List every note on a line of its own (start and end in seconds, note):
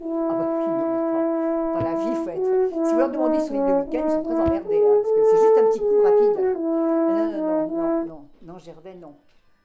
0.00 2.31 E4
2.34 2.71 F#4
2.71 3.09 E4
3.10 3.47 D#4
3.47 3.85 C#4
3.87 4.23 D#4
4.23 4.61 E4
4.65 5.03 G#4
5.03 5.78 A4
5.78 6.35 G#4
6.35 6.54 F#4
6.54 7.31 E4
7.31 7.67 D#4
7.67 8.06 E4